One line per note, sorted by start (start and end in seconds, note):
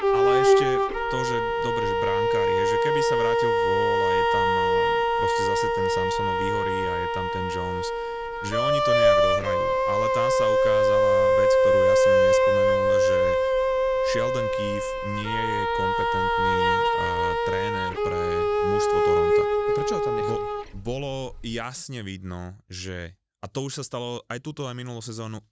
0.00 0.90 G4
0.93 8.51 A#4
8.51 9.40 D5
9.44 15.23 C5
15.23 17.92 A#4
17.95 20.63 G#4